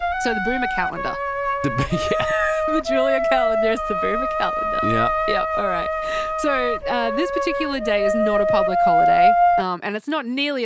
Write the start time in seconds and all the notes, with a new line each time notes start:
0.00 F#5
0.94 C#5
1.89 D#5
2.84 E5
3.75 D#5
6.81 C#5
7.77 D#5
8.68 F5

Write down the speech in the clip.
So the Boomer calendar. The yeah. the Julian calendar is the Boomer calendar. yeah. Yeah, all right. So uh, this particular day is not a public holiday, um, and it's not nearly